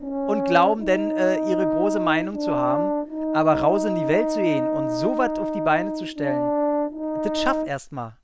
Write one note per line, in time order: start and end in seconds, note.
0.00 0.77 C#4
0.79 2.33 D#4
2.33 3.07 D4
3.07 6.15 D#4
6.15 6.91 D4
6.91 7.68 D#4